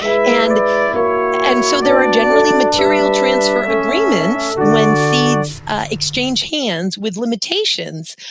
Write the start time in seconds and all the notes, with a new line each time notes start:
0.00 G#3 E4 B4 E5
0.49 D5
0.92 A#3 F#4 C#5
1.81 B3 D4 D5
2.29 A3
2.73 G3 B4 E5
3.65 A3 C#4 A4
4.56 D3 F#4 D5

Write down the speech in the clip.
and and so there are generally material transfer agreements when seeds uh, exchange hands with limitations